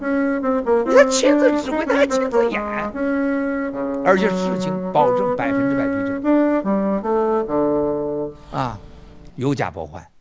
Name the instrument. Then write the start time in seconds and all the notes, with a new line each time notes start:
bassoon
0.00 C#4
0.41 C4
0.65 A#3
0.84 C4
1.22 D4
1.70 D#4
1.85 C#4
2.09 C4
2.31 A#3
2.50 G#3
2.93 C#4
3.72 C#3
4.15 F#3
4.95 B3
5.38 C#4
6.23 D4
6.63 G3
7.02 A3
7.47 D3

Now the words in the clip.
你他亲自指挥，他还亲自演，而且事情保证百分之百逼真。啊，有假包换，